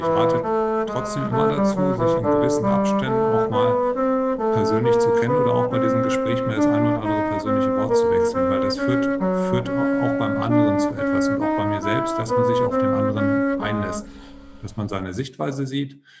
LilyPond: \new Staff \with { instrumentName = "bassoon" } { \time 4/4 \tempo 4 = 137 e4 a4 gis4 a8 g8 | fis8 e8 d4 g4 a4 | b4 c'4 a4 ais4 | b4 c'2 d'4 |
dis'4 c'4 ais4 c'4 | cis'4 fis4 cis'2 | d'4 cis'4 dis'4 e'4 | b4 c'4 cis'4 gis4 | }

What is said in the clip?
Ich rate trotzdem immer dazu, sich in gewissen Abständen auch mal persönlich zu kennen oder auch bei diesem Gespräch mal das ein oder andere persönliche Wort zu wechseln, weil das führt, führt auch beim anderen zu etwas und auch bei mir selbst, dass man sich auf den anderen einlässt, dass man seine Sichtweise sieht